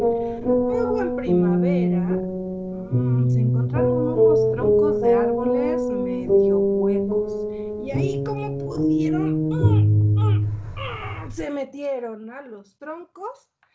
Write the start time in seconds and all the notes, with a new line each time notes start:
0.00 A#3
0.45 B3
1.26 F3
2.08 F#3
2.91 B2
3.75 B3
4.15 A3
4.61 G#3
5.01 A#3
5.42 B3
6.28 G3
7.08 G#3
7.93 C#3
8.74 D#3
9.61 G#2